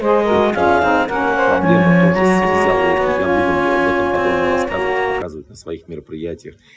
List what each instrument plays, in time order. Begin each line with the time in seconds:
0.00 cello G#3, saxophone G#4 C5, clarinet D#5
0.23 saxophone F#4 A#4
0.52 cello C#4, saxophone F4 G#4, clarinet F5
0.81 cello C4, saxophone D#4
1.07 cello A#3, saxophone C#4 A#4, clarinet F#5
1.35 saxophone C5
1.60 cello F3, saxophone C#5, clarinet G#5
2.14 cello F#3, saxophone F#4, clarinet A#5
2.45 cello G#3
2.70 cello A#3
2.97 cello B3
3.06 clarinet G#5
3.21 cello C#4, saxophone F4
4.15 cello C4
4.68 cello A#3, saxophone F#4, clarinet A#5